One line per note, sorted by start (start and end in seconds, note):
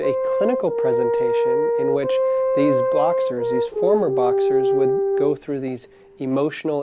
0.00 0.66 C5
0.66 2.01 A#4
2.01 3.36 C5
3.36 3.70 A#4
3.72 4.03 G#4
4.03 5.38 G4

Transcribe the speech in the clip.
a clinical presentation in which these boxers, these former boxers, would go through these emotional